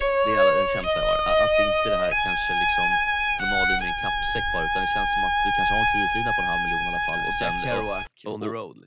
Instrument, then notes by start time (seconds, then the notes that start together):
violin
0.00 C#5
0.83 D#5
2.11 G#5
3.39 F#5
3.80 G#5